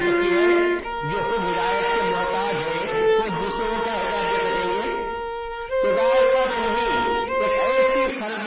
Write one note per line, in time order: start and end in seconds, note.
0.00 0.80 F4
0.83 2.86 A#4
2.86 3.26 A4
3.27 5.69 A#4
5.69 6.49 C5
6.49 7.28 A#4
7.28 8.09 C5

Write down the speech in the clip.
سکتی ہے؟ جو خود ہدایت کے محتاج ہے وہ دوسروں کا ہدایت دے سکیں گے۔ تو ظاہر ہوا کہ نہیں، ایک ایسی فرد